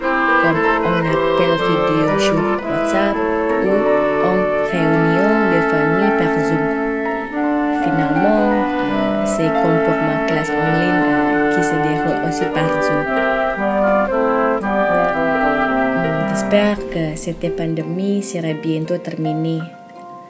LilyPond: <<
  \new Staff \with { instrumentName = "flute" } { \time 4/4 \tempo 4 = 115 c''2. d''4~ | d''4 e''4 cis''4 d''4~ | d''4 e''2.~ | e''2 fis''2~ |
fis''4 e''2. | fis''1 | d''4 e''4 d''4 c''4 | d''4 e''2. | }
  \new Staff \with { instrumentName = "oboe" } { \time 4/4 g'4 a'8 b'8 c''2 | b'8 a'8 b'4 a'2~ | a'1~ | a'1 |
b'2 a'2~ | a'1 | g'2~ g'8 f'8 e'4 | g'1 | }
  \new Staff \with { instrumentName = "clarinet" } { \time 4/4 e'2 g'4 a'4 | g'8 f'8 e'2 fis'4~ | fis'4 cis'2.~ | cis'2 d'2~ |
d'2 cis'2 | d'1~ | d'4 c'4 b4 c'4 | b4 c'2 g4 | }
  \new Staff \with { instrumentName = "bassoon" } { \time 4/4 c'8 b8 a4 e4 f4 | g4 gis4 a4 d4~ | d4 a2.~ | a2 d'4 cis'4 |
b4 g4 a2 | d1 | b4 c'4 g4 a4 | g8 f8 e8 d8 c2 | }
>>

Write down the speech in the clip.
comme on appelle vidéo sur WhatsApp ou en réunion de famille par Zoom. Finalement, euh, c'est comme pour ma classe en ligne euh, qui se déroule aussi par Zoom. Hmm, J'espère que cette pandémie sera bientôt terminée